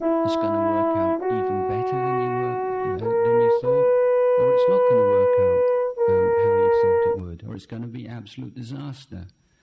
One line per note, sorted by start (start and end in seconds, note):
0.00 1.20 E4
1.20 3.00 F#4
3.01 3.61 A#4
3.63 5.97 B4
5.97 7.17 A#4